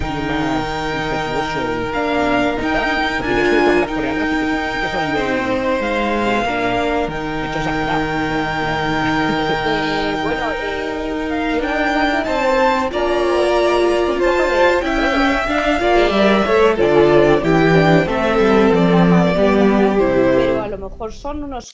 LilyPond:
<<
  \new Staff \with { instrumentName = "violin" } { \time 4/4 \tempo 4 = 93 g''2. f''4 | g''4 gis''4 g''2~ | g''4 f''2 g''4~ | g''1~ |
g''4. f''8 g''4 a''4 | ais''2 a''4 g''4 | f''4 e''4 d''4 g''4 | e''4 d''2 c''4 | }
  \new Staff \with { instrumentName = "violin" } { \time 4/4 ais'1~ | ais'1 | c''2 ais'2~ | ais'1~ |
ais'2. c''4 | d''2 c''4 e''4~ | e''8 d''4 cis''8 a'4 g'4 | a'2 g'2 | }
  \new Staff \with { instrumentName = "viola" } { \time 4/4 dis'2. d'4 | dis'4 f'4 dis'2~ | dis'2 d'4 dis'4~ | dis'1~ |
dis'1 | f'2. e'8 cis'8 | d'8 f'8 ais'8 a'8 f'4 e'8 d'8 | c'2 b4 e'4 | }
  \new Staff \with { instrumentName = "cello" } { \time 4/4 dis2. ais4 | dis'4 d'4 dis'2 | c'4 gis4 ais4 dis4~ | dis1 |
dis'2 d'4 c'4 | ais2 f'4 cis'4 | d'8 ais8 g8 a8 d4 e4 | a8 g8 f4 g4 c4 | }
>>